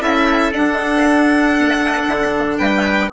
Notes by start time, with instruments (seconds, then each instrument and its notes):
0.00 bassoon C#4, clarinet E4, trumpet A4, violin E5
0.53 clarinet D4, bassoon D4, violin F#5
2.07 bassoon D3
2.57 bassoon G3, trumpet B4, violin G5